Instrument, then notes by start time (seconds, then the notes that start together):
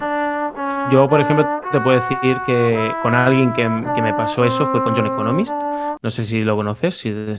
trombone
0.00 D4
0.56 C#4
1.08 D4
1.63 F#4
2.73 E4
3.83 D4
4.38 C4
5.45 D4